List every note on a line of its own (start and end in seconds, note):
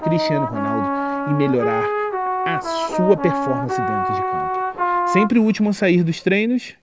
0.00 0.52 D#4
0.52 1.58 C#4
1.59 2.12 G#4
2.12 2.63 F#4
2.63 2.90 E4
2.91 3.17 D#4
3.17 3.68 C#4
3.68 4.74 F#4
4.77 5.30 F4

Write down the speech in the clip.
Cristiano Ronaldo e melhorar a sua performance dentro de campo. Sempre o último a sair dos treinos,